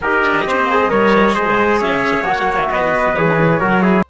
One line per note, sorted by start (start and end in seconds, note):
0.01 0.22 D#4
0.01 0.70 G4
0.01 0.46 A#4
0.01 1.80 D#5
0.22 0.45 D4
0.45 0.90 C4
0.45 0.90 C5
0.70 0.88 G#4
0.88 1.36 G3
0.88 1.33 A#4
0.88 1.34 C#5
1.34 1.81 G#3
1.34 2.25 G#4
1.34 1.78 C5
1.78 2.23 C#4
1.78 2.69 C#5
1.78 2.23 E5
2.23 2.69 A#3
2.23 3.15 F#4
2.23 2.57 F#5
2.60 2.71 E5
2.70 3.16 B3
2.70 3.59 B4
2.70 3.16 D#5
3.16 3.61 E3
3.16 3.60 G#4
3.16 4.03 C#5
3.59 4.03 F#3
3.59 3.82 F#4
3.59 3.82 A#4
3.82 4.03 E4
3.82 4.03 G#4